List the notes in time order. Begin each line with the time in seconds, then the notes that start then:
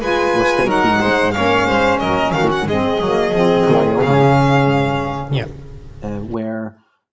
0.00 G#3 F4 B4 G#5
0.65 F#3 D#4 A#4 F#5
1.00 G#3 C5
1.31 C#4 C#5 F5
1.37 A#3
1.66 G#3 C5
1.98 F#3 A#4 D#5
2.31 D#3 F#4 F5
2.51 F#5
2.65 G#3 C4 G#4 D#5
3.00 F#3 A#3
3.32 F3 C4
3.66 D#3
4.00 C#3 C#4 F5